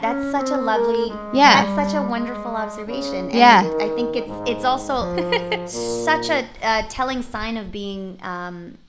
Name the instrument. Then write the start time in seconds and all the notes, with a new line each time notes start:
bassoon
0.00 C#4
0.37 C4
0.72 A#3
1.07 G#3
1.42 G3
2.14 G#3
2.86 C#3
3.59 D#3
4.26 G#2
4.99 F3
5.71 A#2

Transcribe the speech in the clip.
That's such a lovely. Yeah. That's such a wonderful observation. And Yeah. I think it's it's also such a uh, telling sign of being um,